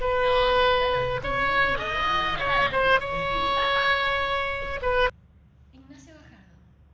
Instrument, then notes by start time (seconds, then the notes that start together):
oboe
0.00 B4
1.23 C#5
1.78 D#5
2.38 C#5
2.72 C5
3.00 C#5
4.82 B4